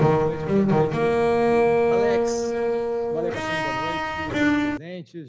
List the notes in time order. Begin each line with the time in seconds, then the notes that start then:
0.00 D#3
0.46 G3
0.70 D#3
0.92 A#3
3.34 D#4
4.32 D4